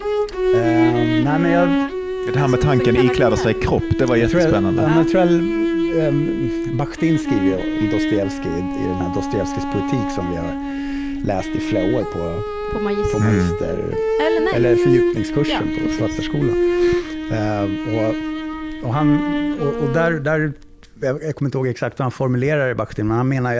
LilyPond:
\new Staff \with { instrumentName = "viola" } { \time 4/4 \tempo 4 = 95 gis'8 fis'8 e'8 dis'8 cis'4 fis'4~ | fis'2 e'2~ | e'2. dis'8 cis'8 | dis'4 cis'2.~ |
cis'2 dis'4 gis'4~ | gis'2 a'4 f'4 | dis'2 f'4 dis'4~ | dis'2 d'4 ais4 | }